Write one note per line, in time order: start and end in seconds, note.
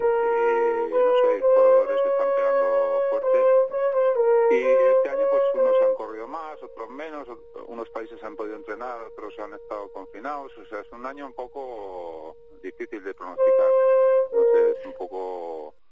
0.00 0.91 A#4
0.91 1.37 B4
1.41 1.84 C5
1.84 3.22 C#5
3.22 3.68 C5
3.70 3.93 C#5
3.93 4.15 C5
4.15 4.61 A#4
4.61 5.07 C5
5.09 5.55 C#5
5.55 6.00 C5
6.00 13.36 A#4
13.36 14.29 C5
14.32 14.78 A#4